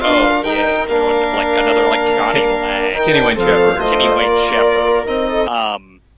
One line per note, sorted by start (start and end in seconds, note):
0.00 0.44 D4
0.00 0.43 F4
0.00 3.33 A#4
0.00 0.43 F5
0.43 0.87 D#4
0.43 0.89 D#4
0.43 0.86 G5
0.88 2.91 A#3
0.88 2.93 D4
0.88 2.92 F5
2.91 3.34 D#3
2.91 3.12 D#4
2.91 3.35 G5
3.12 3.34 D4
3.33 3.77 F3
3.33 3.76 C4
3.33 3.76 A4
3.33 3.79 F5
3.76 4.19 A3
3.76 5.04 F4
3.76 4.22 C5
3.76 4.18 D#5
4.18 5.04 A#3
4.18 5.29 A#4
4.18 5.04 D5
5.04 5.48 C4
5.04 5.47 D#4
5.04 5.48 D#5
5.29 5.48 A4